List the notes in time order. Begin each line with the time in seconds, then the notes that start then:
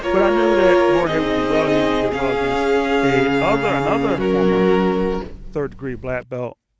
0.00 A#3 F4 A#4 C#5
1.05 C4 D#4 G#4 D#5
2.12 C#4 F5
3.15 C#3
4.16 F#3 F#4 A#4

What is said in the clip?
But I knew that Jorge would do well. He did well against a other another former third degree black belt